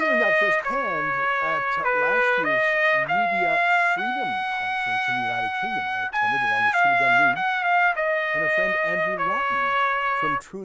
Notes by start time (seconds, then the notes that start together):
0.00 D#5
0.63 C#5
1.84 B4
2.44 D#5
3.08 F5
3.97 F#5
6.12 G#5
6.73 F5
7.36 F#5
7.63 F5
7.96 D#5
9.17 C#5